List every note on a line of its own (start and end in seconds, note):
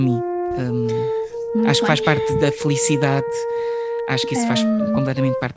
0.00 0.64 F4
0.66 1.29 A4
1.30 1.94 A#4
1.94 2.57 A4
2.57 4.48 A#4
4.48 4.79 D#5
4.79 5.11 D5
5.14 5.42 C5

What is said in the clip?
mim. Um, acho bem. que faz parte da felicidade. Acho que isso faz um... completamente parte